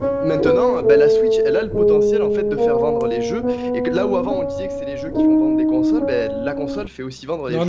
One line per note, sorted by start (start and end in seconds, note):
0.00 0.43 C#4
0.45 0.82 B3
0.82 1.68 A3
1.73 2.57 G#3
2.57 3.42 A#3
3.42 4.26 B3
4.26 5.12 C#4
5.14 5.98 D#4
5.98 6.83 C#4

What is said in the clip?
maintenant, ben, la Switch, elle a le potentiel en fait de faire vendre les jeux et que là où avant on disait que c'est les jeux qui font vendre des consoles, ben, la console fait aussi vendre les Non, jeux.